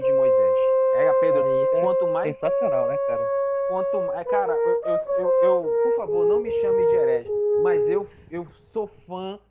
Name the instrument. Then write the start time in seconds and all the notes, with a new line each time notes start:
horn
0.00 C5
2.40 C#5
4.25 B4
4.44 A#4
4.82 D#5
5.05 C#5
5.23 C5
5.63 A#4
6.04 G#4
6.43 A#4
7.25 G#4